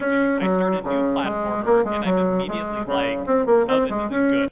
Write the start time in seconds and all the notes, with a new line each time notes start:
0.00 C#4
0.40 F#3
0.83 C#3
1.23 G#3
1.65 A#3
1.84 G#3
2.04 F#3
2.48 G#3
2.86 C#3
3.25 C4
3.46 A#3
3.67 C4
3.89 G#3
4.10 C#4